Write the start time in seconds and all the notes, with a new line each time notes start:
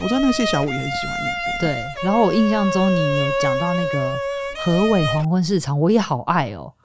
0.00 D#5
0.67 F5
1.96 C#5
4.55 D#5